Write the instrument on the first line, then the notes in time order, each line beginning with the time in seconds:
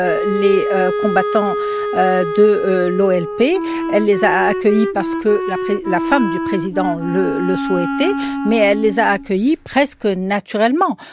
clarinet
0.00 G#4
3.50 E4
4.08 F#4
4.64 G4
4.93 E4
5.24 F#4
5.80 E4
6.70 D4
6.95 C#4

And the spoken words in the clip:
les combattants de l'OLP, elle les a accueillis parce que la, la femme du président le, le souhaitait, mais elle les a accueillis presque naturellement.